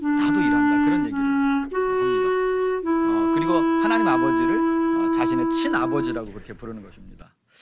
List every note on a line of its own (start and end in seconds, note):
0.00 1.08 D4
1.08 1.65 C#4
1.71 2.82 F#4
2.82 6.22 E4